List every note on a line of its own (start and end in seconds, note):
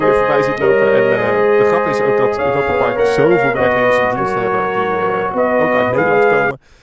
0.00 0.60 G#3
0.00 0.59 G#4
0.00 0.60 C5
0.00 2.37 D#5
0.60 1.18 G3
0.60 1.16 A#4
0.60 1.18 C#5
1.16 2.37 G#3
1.16 2.95 G#4
1.16 2.35 C5
2.35 2.67 C#4
2.35 3.54 C#5
2.35 2.97 F5
2.68 2.98 B3
2.95 3.57 A#3
2.95 3.54 A#4
2.95 3.28 F#5
3.30 3.54 F5
3.54 4.17 B3
3.54 5.93 F#4
3.54 4.16 B4
3.54 4.14 D#5
4.15 5.33 F#3
4.15 5.32 A#4
4.15 5.34 C#5
5.32 5.92 B3
5.32 6.51 B4
5.32 5.96 D#5
5.93 6.51 G#3
5.93 6.51 G#4
5.93 6.51 F5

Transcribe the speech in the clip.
weer voorbij ziet lopen. En uh, de grap is ook dat Europa Park zoveel werknemers in dienst hebben die ook uit Nederland komen.